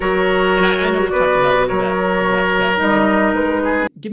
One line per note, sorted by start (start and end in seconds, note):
0.00 1.12 F#3
0.00 2.77 F#4
0.00 1.10 A#4
0.00 1.09 C#5
1.09 1.68 B3
1.09 1.67 B4
1.09 1.65 D5
1.67 2.80 F#3
1.67 3.62 A#4
1.67 2.78 C#5
2.77 3.33 G3
2.77 3.87 D#4
2.77 3.34 D#5
3.33 3.87 G#3
3.33 3.87 B4
3.63 3.87 G#4